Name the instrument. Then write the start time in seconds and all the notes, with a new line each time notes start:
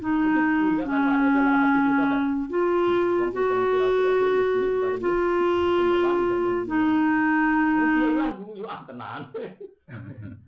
clarinet
0.00 D#4
0.83 C#4
2.50 F4
3.32 F#4
5.00 F4
6.67 D#4